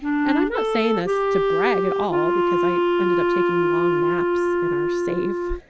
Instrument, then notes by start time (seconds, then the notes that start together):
clarinet
0.00 D4
0.50 A4
1.04 G4
2.08 F4